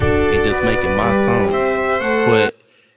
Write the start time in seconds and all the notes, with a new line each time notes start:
0.00 D4 F#4 A4 D5
0.48 B3 B4
0.99 G3 G4
1.50 C4 C5 E5
2.00 A3 A4 F#5